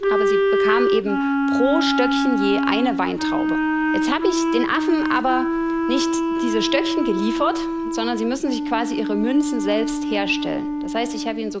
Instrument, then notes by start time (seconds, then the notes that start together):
clarinet
0.00 G4
1.02 C#4
3.16 D#4
4.17 E4
4.69 D#4
5.23 E4
8.39 D4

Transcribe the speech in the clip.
aber sie bekamen eben pro Stöckchen je eine Weintraube. Jetzt habe ich den Affen aber nicht diese Stöckchen geliefert, sondern sie müssen sich quasi ihre Münzen selbst herstellen. Das heißt, ich habe ihnen so